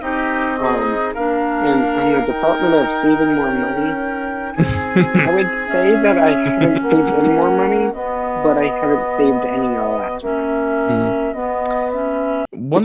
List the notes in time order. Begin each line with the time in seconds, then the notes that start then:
0.00 C4 D#4 G4 D#5
0.59 D#4 G#4
1.13 A#3 D4 A#4 F5
2.27 D#4 G5
3.41 C#4
4.52 C4 G#4 G#5
5.67 C#4 E5
6.79 A#3 F#4 F#5
7.92 B3 D#5
10.21 A#3 C#4 E5
11.33 B3 D#5
11.91 C#4 E5